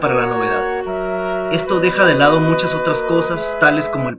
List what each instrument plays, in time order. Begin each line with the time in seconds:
0.00 bassoon A#3, clarinet F#4, oboe C#5, flute F#5
0.85 bassoon F#3, oboe A#4, flute E5
1.66 bassoon B3, oboe B4, flute D#5
2.88 bassoon A#3
3.29 bassoon G#3, clarinet G#4, flute E5